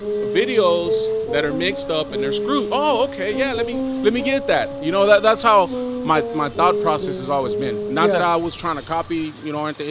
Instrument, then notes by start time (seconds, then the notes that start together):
tuba
0.00 G#3
0.84 A3
1.27 A#3
1.48 C4
1.68 C#4
2.09 G#3
2.89 C#4
3.32 C4
3.54 A#3
3.71 C4
4.16 C#4
5.70 B3
6.12 A#3
6.55 G#3
6.99 F#3
7.41 G#3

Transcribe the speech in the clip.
videos that are mixed up and they're screwed. Oh, okay, yeah, let me let me get that. You know that that's how my my thought process has always been. Not that I was trying to copy, you know, anything.